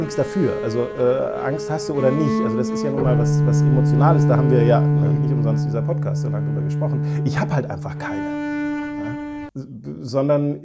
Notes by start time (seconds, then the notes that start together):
0.00 G#3
1.98 A3
3.00 D3
8.00 D4